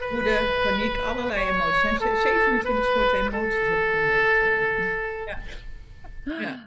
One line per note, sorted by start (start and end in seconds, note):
0.00 1.32 B4
1.35 2.00 C#5
2.00 2.64 A4
2.64 3.30 B4
3.32 5.30 A4